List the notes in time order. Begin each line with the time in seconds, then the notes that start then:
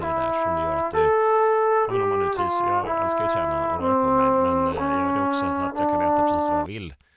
0.00 E4
0.93 A4
1.89 G4
2.36 F4
2.86 E4
3.79 C4
4.78 C#4
5.74 D4